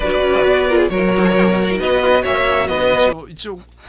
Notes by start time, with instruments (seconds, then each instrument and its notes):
0.00 cello D4, viola F#4, violin B4 D5
0.21 cello C#4
0.44 cello B3
0.67 viola F4, violin A#4
0.77 violin G#4
0.88 cello F#3, viola F#4, violin A#4 C#5
1.78 cello B3, violin B4 D#5
2.22 cello A#3, violin C#5 E5
2.67 cello B3, violin B4 D#5